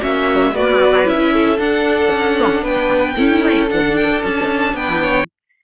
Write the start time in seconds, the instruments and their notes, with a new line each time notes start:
0.00 cello A#3, viola C#4, violin F#4 E5
0.52 cello B3, viola F#4, violin B4 D5
1.04 cello C#4, viola E4, violin E5
1.33 violin A4
1.57 viola D4, cello D4, violin F#5
2.10 cello C#4
2.62 cello B3, violin B4 G5
3.15 cello C#4, viola E4, violin A4
3.68 viola D4, cello D4, violin F#5
3.95 violin G5
4.22 cello C#4, violin A5
4.73 cello B3, violin B4 G5
5.02 violin C#5